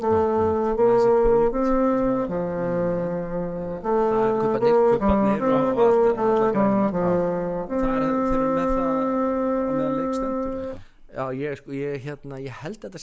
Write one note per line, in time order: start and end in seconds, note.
0.00 0.76 A3
0.76 1.51 A#3
1.51 2.28 C4
2.28 3.82 F3
3.82 4.59 A3
4.59 4.98 A#3
4.99 5.38 G3
5.38 5.75 C4
5.75 6.14 A#3
6.16 6.53 A3
6.53 6.91 G3
6.91 7.67 F3
7.67 10.75 C4